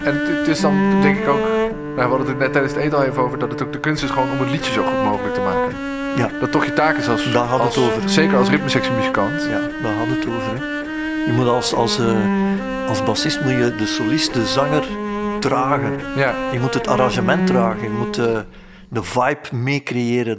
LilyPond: \new Staff \with { instrumentName = "cello" } { \time 4/4 \tempo 4 = 105 d'4 g4 a4 d4~ | d2. cis'4 | c'4 b4 cis'4 d'4~ | d'4 ais8 a8 g4 c'4 |
d'4 dis'4 c'8 d'8 dis'4 | ais8 gis8 g4 c'4 d'4 | dis'4 c'4 gis4 cis4 | cis'8 c'8 ais8 gis8 fis4 gis4 | }